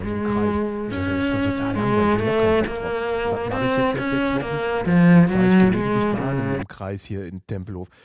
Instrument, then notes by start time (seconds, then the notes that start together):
cello
0.03 G#3
0.90 C#4
1.75 G#3
2.19 A3
2.67 A#3
3.51 C4
3.97 C#4
4.41 A#3
4.85 F3
5.28 F#3
5.73 G#3
6.18 C#3